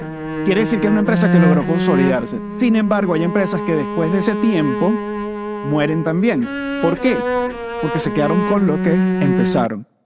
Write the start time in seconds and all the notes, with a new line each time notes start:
0.00 D#3
1.05 F3
1.63 F#3
2.13 G#3
6.43 C#4
6.97 B3
7.50 A#3
8.04 G#3
8.57 F#3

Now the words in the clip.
quiere decir que es una empresa que logró consolidarse. Sin embargo, hay empresas que después de ese tiempo mueren también. ¿Por qué? Porque se quedaron con lo que empezaron.